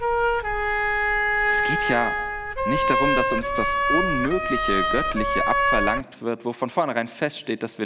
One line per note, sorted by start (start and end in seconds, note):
0.00 0.42 A#4
0.42 2.56 G#4
2.56 3.41 C5
3.41 4.27 C#5
4.29 5.15 D#5
5.15 6.00 C#5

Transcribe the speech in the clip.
Es geht ja nicht darum, dass uns das Unmögliche, Göttliche abverlangt wird, wo von vornherein feststeht, dass wir